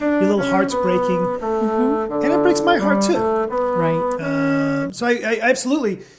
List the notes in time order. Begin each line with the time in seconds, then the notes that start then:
0.00 D4
0.36 C#4
0.69 B3
1.40 A3
2.08 D3
2.78 G3
3.12 A3
3.49 B3
4.19 C#4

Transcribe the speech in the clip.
your little heart's breaking, and it breaks my heart too. Right. Um, so I, I absolutely